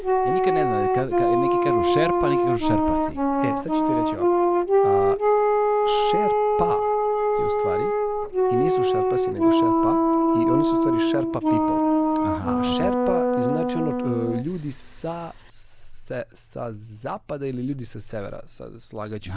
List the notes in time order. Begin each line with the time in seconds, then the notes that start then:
0.00 F#4
1.05 F4
2.58 D#4
3.11 C#4
3.64 D#4
4.16 F4
4.64 G4
5.16 G#4
8.29 F#4
9.33 E4
11.37 D#4
12.39 B3